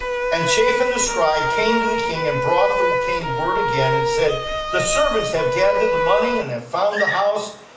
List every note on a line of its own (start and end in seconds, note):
0.00 1.06 B4
1.06 2.13 A#4
2.13 3.20 B4
3.21 4.28 A#4
4.28 5.35 D#5
5.36 6.42 B4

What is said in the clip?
And Shaphan the scribe came to the king and brought the king word again and said, The servants have gathered the money and have found the house.